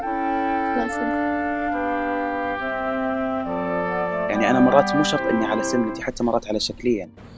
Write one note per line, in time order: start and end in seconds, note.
0.00 0.89 C#4
0.00 0.87 E4
0.00 1.71 A4
0.00 0.87 G5
0.87 2.59 D4
0.87 1.71 D4
0.87 2.59 F5
1.71 2.56 B3
1.71 3.44 G4
2.59 3.44 C4
2.59 3.86 C4
2.59 3.44 E5
3.44 4.29 F3
3.44 4.32 A4
3.44 5.14 D5
3.86 4.07 B3
4.09 4.30 A3
4.29 5.15 G3
4.29 5.16 B3
4.29 6.04 G4
5.14 6.02 C3
5.14 6.04 E4
5.14 6.00 C5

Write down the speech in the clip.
الله يسلمكم. يعني أنا مرات مو شرط إني على سمنتي حتى مرات على شكليا.